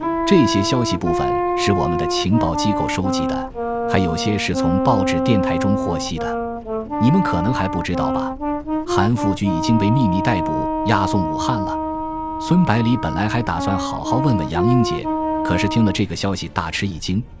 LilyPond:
\new Staff \with { instrumentName = "saxophone" } { \time 4/4 \tempo 4 = 120 e'2 f'2~ | f'8 dis'8 d'4 c'4 ais4~ | ais4 c'2.~ | c'16 ais4 a8 d'2 c'16~ |
c'8. d'8 dis'8 f'8 d'8 dis'4~ dis'16~ | dis'1~ | dis'2. cis'4 | dis'4 f'4 dis'2 | }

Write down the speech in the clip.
：“这些消息部分是我们的情报机构收集的，还有些是从报纸、电台中获悉的。你们可能还不知道吧？韩复榘已经被秘密逮捕，押送武汉了。”孙百里本来还打算好好问问杨英杰。可是听了这个消息，大吃一惊，